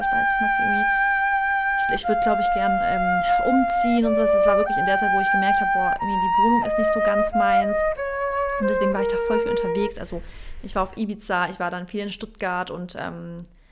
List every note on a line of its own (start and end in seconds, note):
0.00 1.98 G5
2.03 4.01 F5
4.02 4.65 D5
4.65 5.97 G5
5.98 6.63 A#5
6.63 7.29 D#5
7.32 7.61 F5
7.61 7.94 D#5
7.96 8.62 C#5
8.62 8.95 C5
8.95 9.94 A#4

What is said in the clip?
ich weiß nicht, Maxi, irgendwie, ich, ich würde, glaube ich, gern ähm, umziehen und sowas. Das war wirklich in der Zeit, wo ich gemerkt habe, boah, irgendwie die Wohnung ist nicht so ganz meins. Und deswegen war ich da voll viel unterwegs. Also ich war auf Ibiza, ich war dann viel in Stuttgart und ähm,